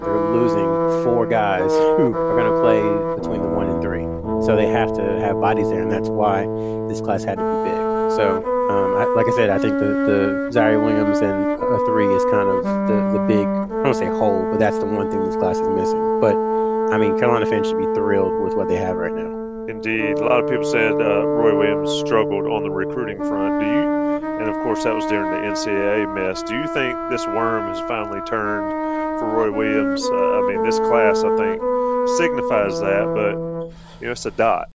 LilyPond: \new Staff \with { instrumentName = "bassoon" } { \time 4/4 \tempo 4 = 57 e4. dis8 e4 e,4 | a,2. a4 | b4 cis'4 d'4 b4 | g4 a2.~ |
a2. d4~ | d2 d'4 dis'4~ | dis'4 e'2 dis'4 | cis'8 b8 a4 b4 e4 | }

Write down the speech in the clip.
they're losing four guys who are going to play between the one and three. So they have to have bodies there, and that's why this class had to be big. So, um, I, like I said, I think the the Ziaire Williams and a three is kind of the the big. I don't say hole, but that's the one thing this class is missing. But I mean, Carolina fans should be thrilled with what they have right now. Indeed, a lot of people said uh, Roy Williams struggled on the recruiting front. Do you? And of course, that was during the NCAA mess. Do you think this worm has finally turned for Roy Williams? Uh, I mean, this class, I think, signifies that, but you know, it's a dot